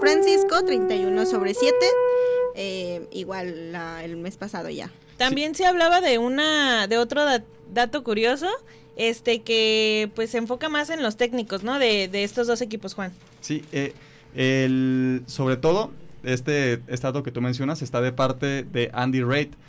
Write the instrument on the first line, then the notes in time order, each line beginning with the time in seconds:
horn
0.00 G4
0.54 F#4
1.55 B4
2.56 A4